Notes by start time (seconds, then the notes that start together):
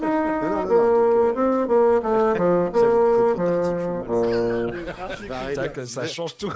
0.00 D#4
0.68 A#3
1.34 C4
1.67 A#3
2.02 A3
2.37 F3
2.72 A#3
3.36 F3
4.06 A#2